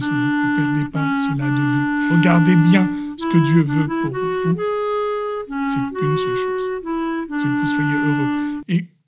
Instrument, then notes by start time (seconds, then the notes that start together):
clarinet
0.00 D4
0.91 C#4
1.37 D4
3.17 E4
3.65 D4
3.86 E4
4.10 F#4
4.54 G#4
5.46 C#4
5.91 F#4
6.81 E4
7.27 D4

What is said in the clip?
ce mot. Ne perdez pas cela de vue. Regardez bien ce que Dieu veut pour vous. C'est qu'une seule chose. C'est que vous soyez heureux. Et,